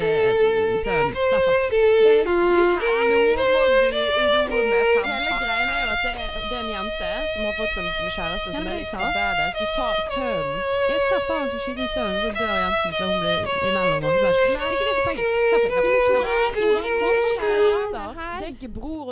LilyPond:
\new Staff \with { instrumentName = "violin" } { \time 4/4 \tempo 4 = 107 a'4. ais'8 c''4 a'4 | f'4 ais'4 c''4 d''4 | ais'4 f''2 dis''4~ | dis''1 |
f''4 dis''4 cis''2~ | cis''4 dis''4 e''4 dis''4 | cis''4 c''4 cis''4 ais'4 | b'4 ais'8 gis'8 ais'4 gis'4 | }